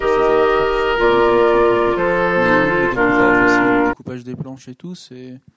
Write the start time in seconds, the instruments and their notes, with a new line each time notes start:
0.00 bassoon D#3, clarinet G4, oboe A#4, flute D#5
0.97 bassoon A#3, clarinet F4, flute D5
1.96 bassoon F3, oboe A4, flute C5
2.43 clarinet D#4
2.67 clarinet F4
2.93 bassoon A#2, clarinet D4, oboe F4, flute A#4